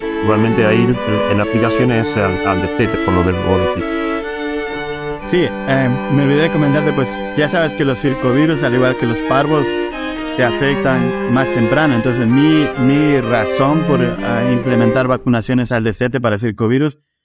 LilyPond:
<<
  \new Staff \with { instrumentName = "violin" } { \time 4/4 \tempo 4 = 127 a'2 d''4 cis''4 | fis''2 e''4 d''4 | e''4 fis''2 g''4~ | g''1~ |
g''2 ais''4 g''8 gis''8 | ais''4 gis''8 ais''4. gis''4~ | gis''2 g''4 f''4 | dis''8 d''8 dis''4 d''4 c''4 | }
  \new Staff \with { instrumentName = "violin" } { \time 4/4 e'4 fis'4 b'4 a'4~ | a'2. b'4 | a'2. b'4~ | b'1~ |
b'4 c''4 ais'2~ | ais'4 dis''4. cis''8 c''4~ | c''2 ais'8 dis''8 c''4~ | c''2 b'4 g'4 | }
  \new Staff \with { instrumentName = "viola" } { \time 4/4 cis'2 b4 e'4 | d'2 e'4 fis'4 | e'4 d'2.~ | d'1~ |
d'4 dis'4 f'4 dis'4 | f'4 dis'4 f'8 g'4. | f'4 dis'8 f'8 g'4 gis'4 | g'4 gis'8 f'8 d'8 dis'16 f'16 dis'4 | }
  \new Staff \with { instrumentName = "cello" } { \time 4/4 a8 gis8 fis4 gis4 a4 | d4 d'4 cis'4 b4 | cis'4 d'4 d4 g4~ | g1~ |
g4 c'4 d'4 dis'4 | d'4 c'8 ais8 gis8 g8 f8 g8 | gis8 ais8 c'8 d'8 dis'8 c'8 gis8 ais8 | c'4 f4 g4 c4 | }
>>